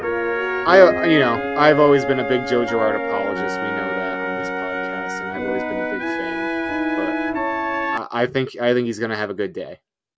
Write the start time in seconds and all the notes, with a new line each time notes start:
0.00 A#3 F4 A#4 C#5
0.35 F#4
0.66 C4 F4 G#4 D#5
1.02 D#4
1.33 C#4 F5
2.66 A#3 A#4
3.32 F#3 F#5
5.33 B3 D#4 B4
5.99 E4 G#5
6.68 D#4
7.33 C#4 C#5 A5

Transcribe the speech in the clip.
I, uh, you know, I've always been a big Joe Girard apologist. We know that on this podcast, and I've always been a big fan. But I, I think I think he's going to have a good day.